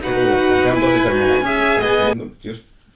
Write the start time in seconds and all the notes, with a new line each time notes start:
0.00 D#4 F#4 B4 F#5
0.72 E4 G#5
1.07 D#4 F#4
1.41 C#4 G#4 E5
1.80 B3 D#5